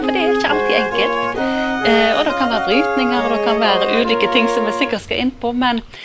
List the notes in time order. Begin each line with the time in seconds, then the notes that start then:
0.00 C4 G#4 G#5
0.46 G#3 F#4 C5
0.90 A#3 F4 C#5
1.35 C4 D#4 D#5 F#5
1.80 G#3 G#4
2.25 C#4 F4 F5
2.50 F#4
2.71 G#4 C#5
3.16 G#3 D#5
3.61 F#4 C5
4.03 A#3 F4 A#4 C#5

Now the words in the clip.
For det er ikke alltid enkelt. Eh, og det kan være brytninger og det kan være ulike ting som vi sikkert skal inn på, men